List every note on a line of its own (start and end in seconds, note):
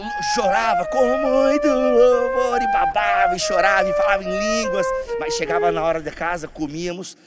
0.00 0.40 G#5
0.40 0.61 G5
0.62 0.82 F5
0.82 1.24 D#5
1.24 2.09 D5
2.10 2.50 C5
2.50 2.92 G5
2.94 3.37 F5
3.38 3.78 D#5
3.78 4.20 D5
4.22 4.62 D#5
4.62 5.04 C5
5.06 5.44 A#4
5.44 5.86 G#4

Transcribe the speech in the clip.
chorava com muito louvor, e babava, e chorava, e falava em línguas. Mas chegava na hora da casa, comíamos.